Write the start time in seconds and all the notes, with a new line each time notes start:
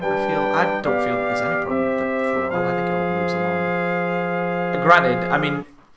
0.00 G3 D4 B4 G5
0.83 B3 G4 D5 F5
1.67 C4 C5 E5
2.50 F3 G#4 F5